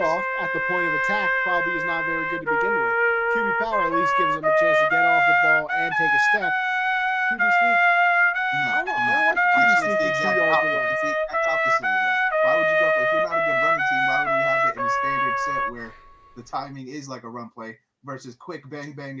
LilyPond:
\new Staff \with { instrumentName = "trumpet" } { \time 4/4 \tempo 4 = 122 c''1~ | c''4 ais'2~ ais'8 c''8 | cis''4 dis''4 f''4. fis''8 | gis''4 fis''2 f''4~ |
f''4 fis''4 gis''4 f''4 | dis''2. e''4 | fis''4 dis''2 e''4 | fis''4 e''4 cis''2 | }